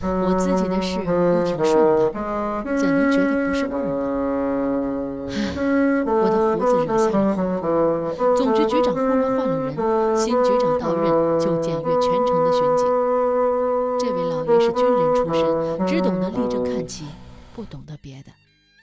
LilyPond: \new Staff \with { instrumentName = "bassoon" } { \time 4/4 \tempo 4 = 114 fis2 f4 dis4 | gis4 cis'2 cis4~ | cis2~ cis8 cis'4 a8~ | a8 b8 a8 g8 fis8 e4 b8 |
a8 b8 c'4. a4 b8~ | b8 e2 b4.~ | b2.~ b8 ais8 | b4 e4 fis4 b,4 | }